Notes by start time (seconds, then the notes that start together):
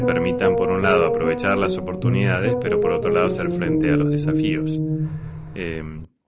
0.00 B3
0.41 A#3
0.81 G#3
1.01 A#3
1.22 B3
1.62 F#3
2.02 B2
2.43 B3
2.64 G#3
2.83 A#3
3.02 G#3
3.23 F#3
3.42 F3
3.64 D#3
3.83 D3
4.23 D#3